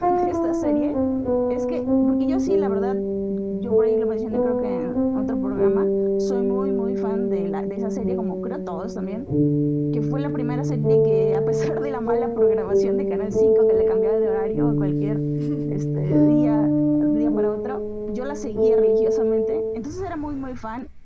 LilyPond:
\new Staff \with { instrumentName = "tuba" } { \time 4/4 \tempo 4 = 97 f'8 e'8 d'8 c'8 b4 c'4 | g2 a4 b4 | c'4 g2.~ | g4 fis2 d4~ |
d4. a2 ais8 | a8 g4 a2 d8~ | d2 d'2 | gis2 a2 | }